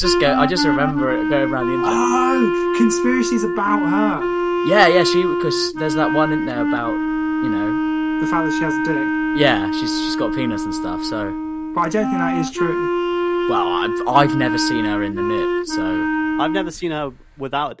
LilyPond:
\new Staff \with { instrumentName = "clarinet" } { \time 4/4 \tempo 4 = 115 f'8 c'8 d'8 c'16 d'16 dis'4 f'4~ | f'2. d'4 | f'2. dis'4~ | dis'8 d'8 dis'2.~ |
dis'1~ | dis'2. c'4 | f'2. dis'4~ | dis'4 f'4 dis'2 | }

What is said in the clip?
just go. I just remember it going around the internet. Oh, conspiracies about her. yeah, yeah, she because there's that one in there about you know, The fact that she has a dick. yeah, she's she's got a penis and stuff. So, But I don't think that is true. well, I've I've never seen her in the nip, so I've never seen her without